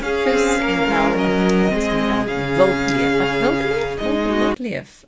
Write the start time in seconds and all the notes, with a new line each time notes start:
0.00 C#4 G#4 F5
0.33 C4
0.60 A#3 A#4
0.87 G#3
1.15 F#3 D#5
1.69 G#3 C4 G#4
2.27 C#3 C#4 F5
3.97 G#3 D#4 D#5
4.29 F#4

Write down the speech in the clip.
vis en wel wat nie wel nie wild leef. Wat wilde leef? Wilde wild leef.